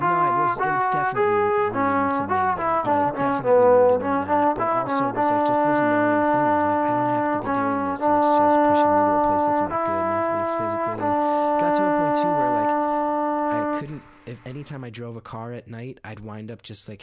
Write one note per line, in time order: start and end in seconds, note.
0.00 0.57 F4
0.59 1.15 F#4
1.15 1.72 G#4
1.73 2.28 C#4
2.28 2.57 F#4
2.57 2.85 E4
2.85 3.13 D4
3.14 3.42 C#4
3.43 4.00 B3
4.00 4.27 C#4
4.27 4.55 D4
4.58 4.85 E4
4.85 5.14 C#4
5.15 7.44 D4
7.45 7.99 C#4
7.99 9.69 D4
9.69 10.98 E4
10.99 13.84 D4